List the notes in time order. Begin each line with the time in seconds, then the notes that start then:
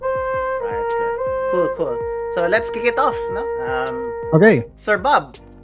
0.01 C5
0.60 A#4
1.17 C5
1.76 A#4